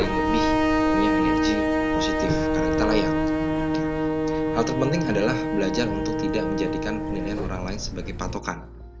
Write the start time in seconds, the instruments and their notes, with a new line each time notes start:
0.00 cello D#4, double bass D#4, clarinet A#4 G5
2.28 double bass D#3